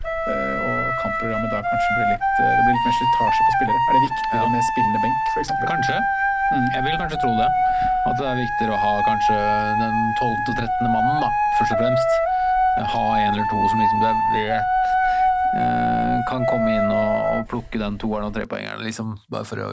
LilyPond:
\new Staff \with { instrumentName = "flute" } { \time 4/4 \tempo 4 = 110 e''2. f''4 | g''4 ais''4 a''8 g''16 ais''8. a''8~ | a''2 g''2~ | g''4 fis''2 gis''4~ |
gis''2.~ gis''8 fis''8~ | fis''8 gis''4 e''4 fis''4 gis''8~ | gis''8 a''2 fis''4.~ | fis''2 e''2 | }